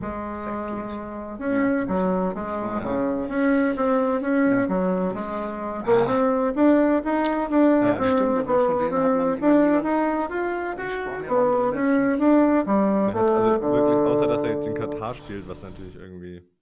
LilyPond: \new Staff \with { instrumentName = "bassoon" } { \time 4/4 \tempo 4 = 128 gis2. cis'4 | fis4 gis4 cis4 cis'4 | c'4 cis'4 fis4 gis4~ | gis8 ais8 c'4 d'4 dis'4 |
d'4 c'4 b4 c'4 | d'4 dis'4 f'4 fis'4 | b4 cis'4 d'4 g4 | a4 d2. | }